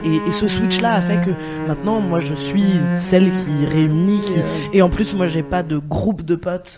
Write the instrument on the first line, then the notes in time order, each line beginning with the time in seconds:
cello
0.00 G#3
0.42 F#3
0.84 F3
1.29 D#3
1.73 C#3
2.60 F3
3.03 F#3
3.47 D#3
3.90 G#3
4.81 C#3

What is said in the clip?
Et, et ce switch-là a fait que maintenant, moi, je suis celle qui réunit, qui, euh, et en plus, moi, j'ai pas de groupe de potes.